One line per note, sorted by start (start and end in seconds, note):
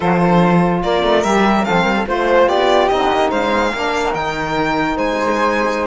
0.00 0.83 F3
0.00 1.23 F4
0.00 0.81 A4
0.00 0.82 C5
0.82 1.03 A#3
0.82 1.65 A#4
0.82 1.23 D5
1.03 1.24 A3
1.23 1.65 G3
1.23 1.64 G4
1.23 1.64 E5
1.64 1.84 F3
1.64 2.06 C4
1.64 1.82 A4
1.64 2.06 F5
1.82 2.05 G3
1.82 1.93 A#4
1.96 2.06 A4
2.06 2.47 A3
2.06 2.89 F4
2.06 2.48 C5
2.47 2.89 B3
2.47 3.30 G4
2.47 2.88 D5
2.88 3.10 C4
2.88 3.72 D#4
2.88 3.30 D#5
3.10 3.31 A#3
3.30 3.72 G#3
3.30 3.71 C5
3.30 4.13 F5
3.74 4.14 A#3
3.74 4.12 D4
3.74 4.96 A#4
4.12 4.96 D#3
4.12 5.86 D#4
4.12 4.97 G5
4.96 5.86 G#3
4.96 5.86 C5
4.96 5.86 G#5